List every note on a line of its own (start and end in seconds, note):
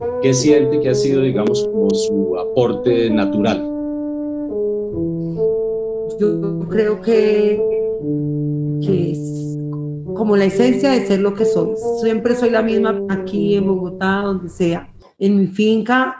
0.00 0.44 B3
0.46 0.85 A3
0.85 1.07 G#3
1.09 1.31 F#3
1.33 1.72 G#3
1.72 2.60 A3
2.64 2.85 B3
2.85 3.07 C4
3.08 4.49 D4
4.49 4.92 G#3
4.93 5.35 E3
5.35 6.22 A3
6.22 6.66 E3
6.69 7.12 F#3
7.12 7.55 G3
7.56 7.99 A3
7.99 10.06 D3
10.06 10.49 F#3
10.50 11.38 G3
11.38 11.81 A3
11.81 12.25 A#3
12.25 12.68 B3
12.68 13.12 G3
13.14 13.33 F#3
13.33 13.55 E3
13.58 14.02 F#3